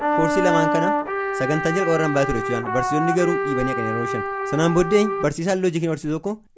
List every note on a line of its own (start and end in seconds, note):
0.00 1.05 D4
1.06 2.64 G4
2.65 3.18 F#4
3.18 5.28 G4